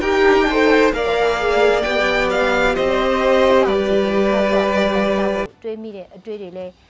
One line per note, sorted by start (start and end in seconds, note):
0.00 0.92 D#4
0.00 0.47 G4
0.00 0.46 A#4
0.00 0.91 G5
0.49 0.92 A4
0.49 0.95 C5
0.92 1.84 A#3
0.92 1.38 A#4
0.92 2.74 D5
0.92 1.82 F5
1.38 1.83 G#4
1.82 2.77 B3
1.82 5.46 G4
1.82 2.27 G5
2.30 2.75 F5
2.74 3.66 C4
2.74 3.64 C5
2.74 3.66 D#5
3.64 5.46 G3
3.64 5.46 B4
3.64 5.46 D5